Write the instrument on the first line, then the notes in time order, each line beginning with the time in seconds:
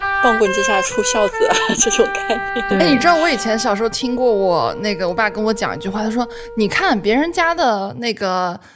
oboe
0.00 G4
0.44 C5
0.90 B4
1.32 A4
1.80 G4
3.99 A#4